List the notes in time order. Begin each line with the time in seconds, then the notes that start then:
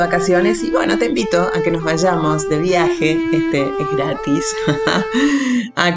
0.01 G4
0.30 F4
0.57 E4
1.21 A4
1.80 G4
2.68 F4
2.96 E4
3.55 G4
4.13 A4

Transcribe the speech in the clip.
vacaciones y bueno, te invito a que nos vayamos de viaje, este es gratis, a